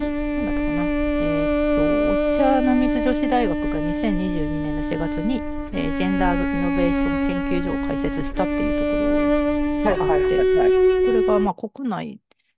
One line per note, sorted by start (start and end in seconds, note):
0.00 5.72 D4
5.72 8.32 C#4
8.36 9.92 D4
9.94 11.47 F#4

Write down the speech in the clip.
なんだったかな。えーっと、お茶の水女子大学が2022年の4月に、えージェンダードイノベーション研究所を開設したっていうところ があって。これがまあ国内、